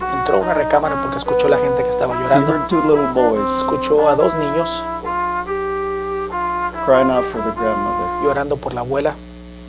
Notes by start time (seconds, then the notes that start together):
0.00 F#4
0.41 D#4
0.83 C#4
1.25 B3
2.10 E4
2.71 F4
2.94 E4
3.16 D4
3.34 C4
3.98 D4
4.19 E4
5.05 F4
5.46 G4
6.31 F4
6.73 E4
6.92 F4
7.13 G4
7.35 E4
7.56 F4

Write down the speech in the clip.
Entró a una recámara porque escuchó la gente que estaba He llorando. heard two little boys Escuchó a dos niños crying out for their grandmother. llorando por la abuela.